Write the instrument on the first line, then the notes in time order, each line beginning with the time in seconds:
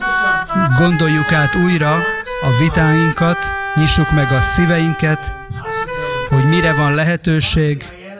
oboe
0.00 F#4
0.48 E4
0.68 F#4
0.89 G#4
1.79 A4
2.26 B4
2.72 A4
3.15 G4
5.63 A4
5.86 B4
6.30 A4